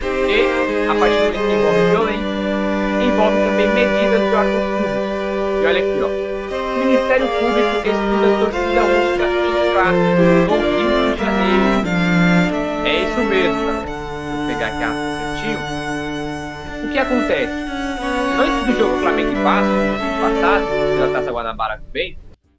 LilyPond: <<
  \new Staff \with { instrumentName = "violin" } { \time 4/4 \tempo 4 = 90 c''4. d''8 dis''4 d''4~ | d''1~ | d''4.~ d''16 dis''4 f''4 dis''16~ | dis''8. f''4 d''4 c''4 d''16~ |
d''8. e''4 f''4 e''4~ e''16~ | e''8. fis''2.~ fis''16~ | fis''4. e''8 fis''2~ | fis''4 e''4. d''4. | }
  \new Staff \with { instrumentName = "violin" } { \time 4/4 g'4 gis'4 c''4 b'4~ | b'1~ | b'4.~ b'16 c''4 d''4 ais'16~ | ais'8. c''4 ais'4 a'8 g'8 f'16~ |
f'8. ais'4 a'2~ a'16~ | a'1~ | a'2. cis''4 | fis'4 b'4 a'2 | }
  \new Staff \with { instrumentName = "viola" } { \time 4/4 dis'2 gis'4 d'4~ | d'2 g'2~ | g'2~ g'8. gis'4 g'16~ | g'8. f'2~ f'8 e'8 d'16~ |
d'16 c'8 ais8 c'8 d'2 cis'16~ | cis'8. d'2.~ d'16~ | d'2. cis'4 | d'2 cis'4 fis'4 | }
  \new Staff \with { instrumentName = "cello" } { \time 4/4 c'8 ais8 gis4 g8 f8 g4~ | g1~ | g4.~ g16 c'4 ais8 gis8 g16~ | g8. a4 ais4 f4 ais16~ |
ais16 a8 g4 f4 a4~ a16~ | a8. d2.~ d16~ | d4 d'4. cis'8 b8 ais8 | b8 a8 g4 a4 d4 | }
>>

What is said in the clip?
E a partir do momento que envolve violência, envolve também medidas de órgãos públicos. E olha aqui, ó. O Ministério Público estuda torcida única em clássicos no Rio de Janeiro. É isso mesmo, galera. Deixa eu pegar aqui a aspa certinho. O que acontece? Antes do jogo Flamengo e Vasco, do domingo passado, pela Taça Guanabara também,